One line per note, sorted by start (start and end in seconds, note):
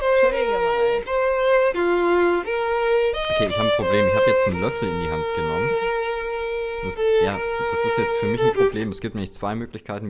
0.00 0.32 C5
0.32 1.01 A#4
1.06 1.74 C5
1.74 2.44 F4
2.45 3.13 A#4
3.13 3.48 D#5
3.49 3.81 D5
3.81 4.51 C5
4.53 6.95 A#4
6.95 7.30 A4
7.33 8.37 A#4
8.37 8.54 A4
8.54 8.72 G4